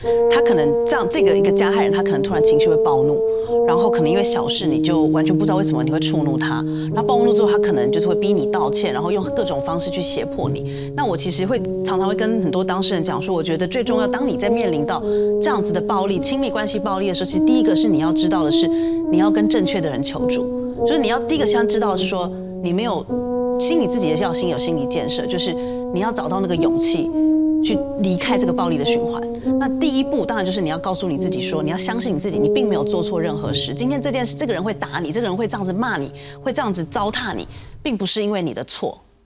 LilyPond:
\new Staff \with { instrumentName = "tuba" } { \time 4/4 \tempo 4 = 52 ais4 g4 a4 ais4 | dis2 gis2 | cis'4 cis4 fis2 | b8 ais8 gis4 cis'4 dis'4 |
e'8 dis'8 cis'8 b8 ais8 gis8 fis4 | b2. e'8 dis'8 | cis'8 b8 ais8 c'8 cis'4 fis4 | gis4 cis2. | }